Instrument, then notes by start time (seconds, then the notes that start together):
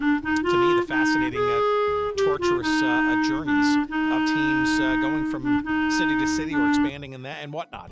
clarinet
0.00 D4
0.22 D#4
0.42 F4
0.87 D#4
1.32 G#4
2.14 G4
2.38 F4
2.60 D#4
3.43 D4
3.88 D#4
5.40 D4
5.62 D#4
6.48 D4